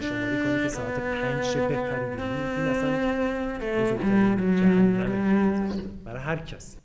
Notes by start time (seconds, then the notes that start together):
0.00 D4
0.74 B3
2.18 C4
3.60 A3
4.02 G3
4.37 F#3
5.05 G3